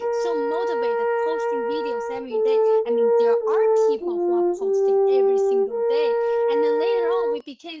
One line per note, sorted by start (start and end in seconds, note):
0.00 2.28 A#4
2.30 2.85 A4
2.85 3.41 A#4
3.41 3.98 A4
4.00 4.57 F4
4.57 5.69 G4
5.69 7.41 A#4